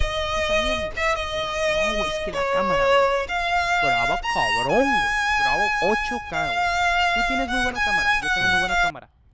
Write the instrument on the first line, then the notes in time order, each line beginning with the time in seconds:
violin
0.00 D#5
0.96 E5
1.15 D#5
2.33 C#5
3.28 F5
4.22 A#5
4.69 G#5
6.32 F5
7.47 F#5
7.75 G#5
8.22 F#5
8.68 F5